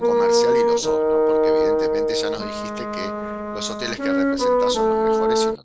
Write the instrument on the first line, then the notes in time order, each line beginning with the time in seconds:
bassoon
0.00 A#3
0.82 D#3
2.38 G#3
3.97 C#4
4.38 B3
4.73 A3